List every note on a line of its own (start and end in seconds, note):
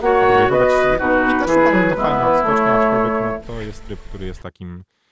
0.00 0.48 A#3
0.00 0.98 F#4
0.00 0.52 C#5
0.00 0.49 F#5
0.49 0.97 B3
0.49 0.97 B4
0.49 0.98 D#5
0.97 1.46 B2
0.97 1.45 D#4
0.97 1.46 F#4
0.97 2.44 B4
1.45 1.70 E3
1.45 1.94 E4
1.45 1.96 G#4
1.71 1.95 F#3
1.95 2.19 G#3
1.95 2.45 B3
1.95 3.42 E4
2.20 2.42 E3
2.42 3.39 A3
2.42 3.42 A3
2.42 3.42 C#5